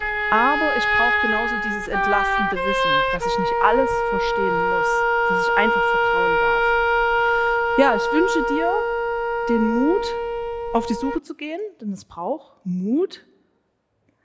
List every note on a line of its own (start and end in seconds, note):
0.00 1.88 G#4
1.91 2.55 G4
2.55 3.19 C5
3.20 11.18 A#4